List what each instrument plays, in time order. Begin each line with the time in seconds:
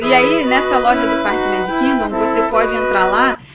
0.00 bassoon E3, clarinet G#4, oboe B4, flute E5
0.41 bassoon B3, clarinet F#4, flute D#5
0.84 bassoon C#4, clarinet E4, flute E5
1.25 bassoon D#4, clarinet F#4, flute F#5
1.66 clarinet E4, bassoon E4, flute G5
1.98 clarinet D#4
2.09 bassoon C4, clarinet E4, oboe A4, flute E5
2.48 bassoon B3, clarinet F#4, oboe B4, flute D#5